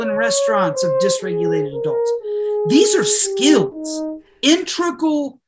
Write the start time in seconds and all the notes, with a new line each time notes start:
0.00 C#5
0.73 C5
1.19 G#4
1.72 A#4
2.20 G#4
3.21 G4
3.71 D#4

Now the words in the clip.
in restaurants of dysregulated adults. These are skills, integral